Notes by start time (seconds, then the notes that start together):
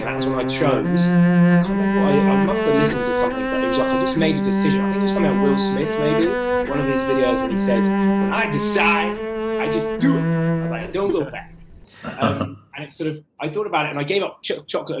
0.00 C3
0.83 F3
1.65 G3
2.48 A3
2.92 B3
3.31 C4
4.16 G3
5.81 A3
6.24 B3
6.69 C4
7.50 G3
8.33 G#3
9.16 A3
9.99 E3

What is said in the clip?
And that was when I chose. I can't remember what I, I must have listened to something, but it was like I just made a decision. I think it was something like Will Smith, maybe one of his videos when he says, "When I decide, I just do it." I was like, I don't go back. Um, and it sort of, I thought about it, and I gave up ch- chocolate